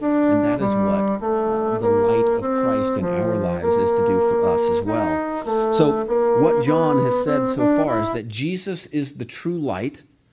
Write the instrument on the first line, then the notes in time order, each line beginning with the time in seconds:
bassoon
0.00 D4
0.59 G3
1.20 A3
1.81 A#3
2.40 C4
3.00 F3
3.61 A#3
4.86 D#4
5.45 A3
6.07 A#3
6.65 B3
7.25 C4
7.57 D4
7.87 E4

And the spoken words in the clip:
And that is what uh, the light of Christ in our lives is to do for us as well. So, what John has said so far is that Jesus is the true light,